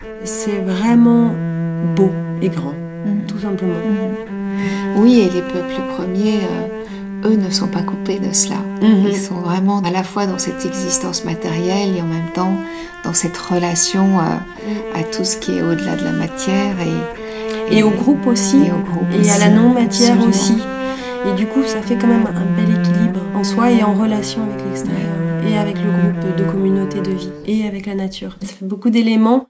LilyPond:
\new Staff \with { instrumentName = "cello" } { \time 4/4 \tempo 4 = 70 a4 e2. | a4 g4 c'4 a4 | g1 | c'4 a4 e'4 f'4~ |
f'4 a4 d'4 c'8 ais8 | a4 g4 f4 g4 | c'8 b8 a8 g8 f4 g4 | c4 e4 f8 e8 d4 | }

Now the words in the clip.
c'est vraiment beau et grand, Mhm. tout simplement. Mhm. Oui, et les peuples premiers, euh, eux, ne sont pas coupés de cela. Mhm. Ils sont vraiment à la fois dans cette existence matérielle et en même temps dans cette relation euh, Mm. à tout ce qui est au-delà de la matière et, Et au groupe aussi. Et au groupe et à la non-matière aussi. Et du coup, ça fait quand même un bel équilibre en soi et en relation avec l'extérieur, et avec le groupe de communauté de vie, et avec la nature. Ça fait beaucoup d'éléments.